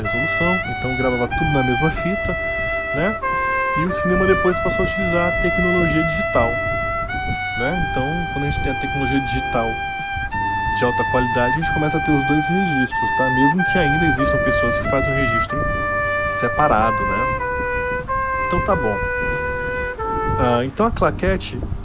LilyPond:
\new Staff \with { instrumentName = "trumpet" } { \time 4/4 \tempo 4 = 93 e''4 fis''4 g''4 e''4~ | e''4 c''4 d''4 e''4~ | e''2. fis''4 | g''1 |
a''2 g''2 | a''4 g''4 d''4 e''4 | d''2 c''4 b'4 | c''4 b'2 a'4 | }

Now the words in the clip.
resolução, então gravava tudo na mesma fita, né? E o cinema depois passou a utilizar a tecnologia digital, né? Então, quando a gente tem a tecnologia digital de alta qualidade, a gente começa a ter os dois registros, tá? Mesmo que ainda existam pessoas que fazem o registro separado, né? Então tá bom. Ah, então a claquete